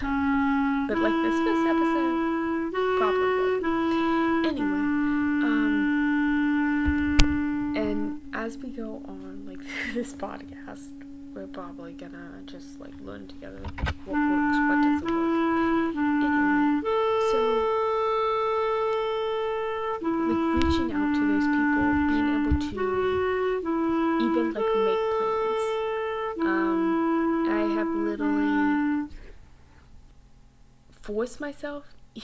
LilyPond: \new Staff \with { instrumentName = "clarinet" } { \time 4/4 \tempo 4 = 66 cis'4 e'2 fis'4 | e'4 d'2.~ | d'4 cis'2.~ | cis'2.~ cis'8 d'8~ |
d'8 e'4 d'4 a'4.~ | a'2 e'4 d'4~ | d'4 fis'4 e'4 a'4~ | a'4 e'2 d'4 | }